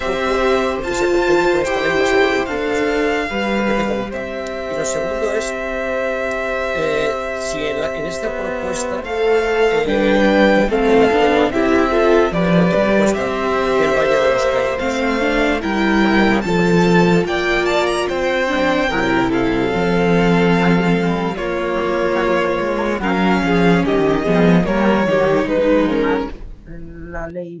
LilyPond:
<<
  \new Staff \with { instrumentName = "violin" } { \time 4/4 \tempo 4 = 73 e''4 a''4 g''4 f''4~ | f''4 e''2.~ | e''2. f''4 | g''4 f''4 e''4 d''4 |
e''2 f''4 g''4 | a''4 g''8 a''16 ais''16 g''4. f''8~ | f''2 cis''2 | f''4 dis''4 cis''4 b'8 ais'8 | }
  \new Staff \with { instrumentName = "violin" } { \time 4/4 c''1 | b'4 c''2.~ | c''1 | b'4 a'4 g'8 a'8 b'4 |
c''2. ais'4 | a'4 d''4 c''4 ais'8 a'8~ | a'2 f'2 | ais'8 gis'8 g'8 gis'8 ais'8 g'8 dis'4 | }
  \new Staff \with { instrumentName = "viola" } { \time 4/4 g'4 f'4 g'4 a'4 | g'1~ | g'2. a'4 | d'4 c'8 d'8 e'8 f'8 g'4~ |
g'2 c'8 d'8 e'4 | f'2~ f'8 d'8 e'4 | c'2 ais2 | cis'4. b8 ais8 dis'4 cis'8 | }
  \new Staff \with { instrumentName = "cello" } { \time 4/4 c'4 f'4 e'4 d'4 | g4 c'2.~ | c'2 b4 a4 | g4 a8 b8 c'4 f8 g8 |
c'4 ais4 a4 g4 | f4 ais4 c'4 c4 | f2 ais4. gis8 | fis8 f8 dis8 f8 g8 dis8 gis4 | }
>>